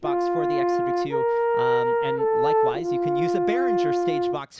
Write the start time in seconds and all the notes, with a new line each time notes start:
0.02 F4
1.09 A#4
2.18 A4
2.74 F4